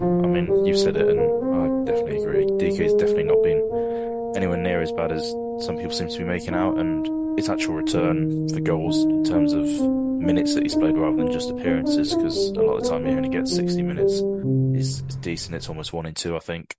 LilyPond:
\new Staff \with { instrumentName = "tuba" } { \time 4/4 \tempo 4 = 129 f4 g4 gis8 ais8 c'4 | ais8 gis8 g4 gis4 a4 | ais1~ | ais2 dis'2~ |
dis'4 dis2 dis'4 | d'4 c'4 d'4 dis'4 | b4 c'8 d'8 e'8 g8 a8 b8 | c'4 f4 g4 c4 | }